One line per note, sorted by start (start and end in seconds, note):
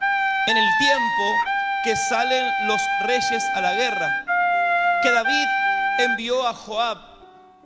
0.00 0.48 G5
0.48 0.95 A5
0.95 1.44 A#5
1.45 4.25 G5
4.26 5.23 F5
5.23 6.21 G5